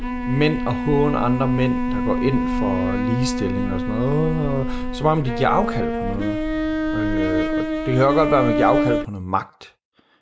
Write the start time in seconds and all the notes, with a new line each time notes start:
0.00 B3
5.26 A#3
6.19 D#4
8.08 D4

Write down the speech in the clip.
mænd at håne andre mænd, der går ind for ligestilling og sådan noget, som om de giver afkald på noget. Øh, og det kan jo godt være, at man giver afkald på noget magt,